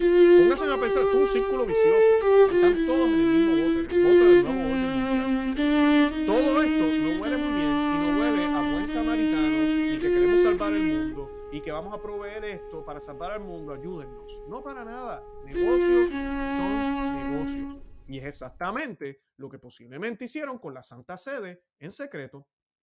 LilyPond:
\new Staff \with { instrumentName = "viola" } { \time 4/4 \tempo 4 = 108 f'4 g'2 a'4 | g'8 f'8 e'2 f'4 | c'2 d'4 dis'4~ | dis'4 d'2. |
dis'2 f'4 dis'4 | gis'1~ | gis'1 | f'4 cis'2. | }